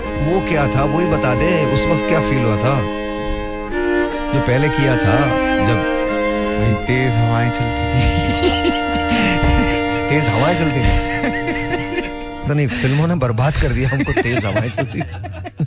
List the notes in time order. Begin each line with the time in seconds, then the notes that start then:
0.00 G#3 D#4 C5 G#5
3.71 D4 F4 A#4
4.11 A#3 D4
4.49 D#4 G5
4.91 D4
5.26 C4 C5
5.67 A#3
6.07 G#3 F5
6.85 A#3 D4 A#4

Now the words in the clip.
वो क्या था? वही बता दे उस वक्त क्या फील हुआ था? जो पहले किया था जब भाई तेज हवाएँ चलती थी। तेज हवाएँ चलती थी? पता नहीं फ़िल्मों ने बर्बाद कर दिया हमको तेज हवाएँ चलती